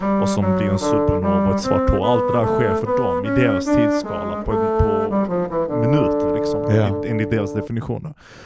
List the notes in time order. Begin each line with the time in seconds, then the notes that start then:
0.00 G3
0.41 F#3
0.79 D3
1.22 G3
1.62 C4
2.01 B3
2.40 A3
2.85 B3
3.22 C#4
3.65 D4
4.03 G#3
4.49 A3
5.09 G3
5.28 F3
5.49 E3
5.67 D3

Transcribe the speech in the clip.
och som blir en supernova och ett svart hål. Allt det där sker för dem i deras tidsskala på, på minuter liksom, Ja. enligt deras definitioner.